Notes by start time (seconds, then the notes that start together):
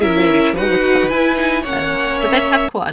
0.00 C#4 E4 A#4 E5
0.54 D#4 F#4 B4 F#5
1.09 E4 G#5
1.35 D#4
1.61 A#3 C#4 C#5 F#5
2.20 E5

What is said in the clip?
been really traumatized. Um, but they'd had quite